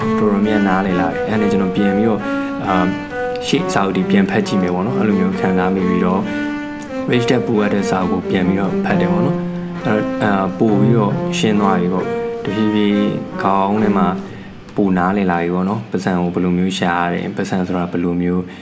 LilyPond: \new Staff \with { instrumentName = "double bass" } { \time 4/4 \tempo 4 = 135 a4 d'4 cis'8 b8 ais4 | b4 cis'4 d'4 b4 | fis4 g4 fis4 g8 a8 | ais4 a4 d'4. c'8 |
ais4 c'8 ais8 a8 g8 f8 g8 | f2 c'2 | c4 f4 a4 ais4 | dis'4 c'4 fis4 g4 | }